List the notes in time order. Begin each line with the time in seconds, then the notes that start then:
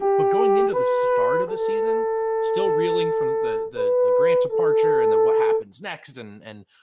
0.00 G4
0.72 B4
1.48 A4
3.75 B4
4.49 A4